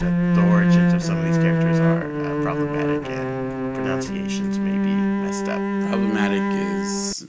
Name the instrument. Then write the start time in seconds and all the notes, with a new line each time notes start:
cello
0.00 F3
1.02 E3
2.01 D3
3.02 C3
4.07 G3